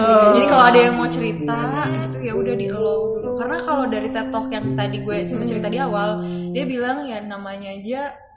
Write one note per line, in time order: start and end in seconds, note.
0.02 0.24 A3
0.24 0.47 G3
0.48 0.94 F3
0.94 1.37 E3
1.37 1.82 D3
1.82 2.28 C3
2.32 2.76 G3
2.76 3.22 A3
3.23 3.69 B3
3.69 4.61 C4
4.62 5.09 C3
5.10 6.71 F3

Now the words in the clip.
Jadi kalau ada yang mau cerita gitu ya udah di allow dulu. Karena kalau dari TED Talk yang tadi gue sempat cerita di awal dia bilang ya namanya aja